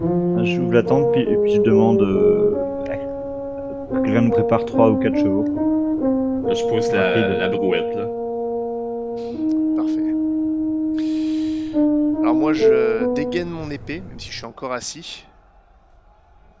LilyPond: \new Staff \with { instrumentName = "tuba" } { \time 4/4 \tempo 4 = 143 f2 ais4 gis4 | g4 gis4 cis'2~ | cis'4~ cis'16 c'4 ais4 c'8.~ | c'16 d'4 dis'4 c'4 ais8.~ |
ais1~ | ais2~ ais16 dis'4.~ dis'16~ | dis'1 | d'4 dis'4 a4 b4 | }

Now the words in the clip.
J'ouvre la tente puis, et puis je demande euh, que quelqu'un nous prépare trois ou quatre chevaux. Là, je pousse la, brouette, là. Parfait. Alors moi je dégaine mon épée, même si je suis encore assis.